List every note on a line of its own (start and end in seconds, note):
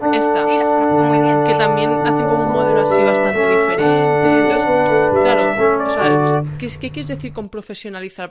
0.00 3.33 D4
0.00 0.90 D4
0.00 2.45 A4
0.00 2.89 F#5
0.90 2.00 D3
2.00 2.21 D4
2.21 2.43 C#4
2.45 2.68 B3
2.45 3.34 B4
2.68 2.89 A3
2.89 3.33 G3
2.89 3.78 E5
3.33 3.77 A3
3.33 3.78 C#4
3.33 4.65 A4
3.77 4.21 D3
3.77 5.57 D4
3.77 5.11 F#5
4.22 4.44 D4
4.46 4.66 C#4
4.65 4.88 B3
4.65 5.54 B4
4.88 5.11 A3
5.11 5.55 G3
5.11 5.79 E5
5.55 6.01 A3
5.55 5.99 C#4
5.55 6.44 A4
5.79 6.45 D5
5.99 6.45 D3
5.99 6.43 F#4